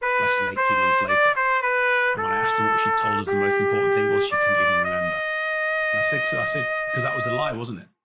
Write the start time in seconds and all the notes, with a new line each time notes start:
0.01 B4
0.56 C5
1.07 D5
1.36 C5
1.62 B4
2.17 A4
3.27 G4
4.30 D5
4.84 D#5